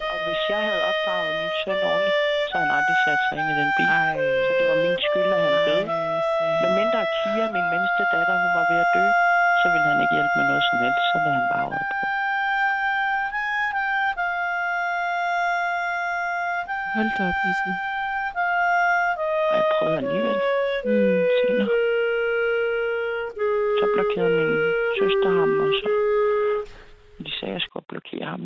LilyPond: \new Staff \with { instrumentName = "clarinet" } { \time 4/4 \tempo 4 = 72 dis''2 d''4 fis''4 | g''4 c''4 d''4 e''4~ | e''4 f''2.~ | f''2 g''2 |
gis''8 g''8 f''2. | g''2 f''4 dis''4 | cis''4 b'4 ais'2 | gis'4 ais'4 g'4 gis'4 | }